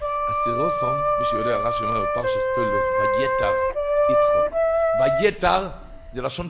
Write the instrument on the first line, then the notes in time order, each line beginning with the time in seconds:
flute
0.00 D5
2.22 C5
3.74 D5
4.51 E5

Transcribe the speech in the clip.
אסירוסום, מי שיודע, רש"י אומר בפרשס טוילוס, ויתר יצחוק. ויתר זה לשון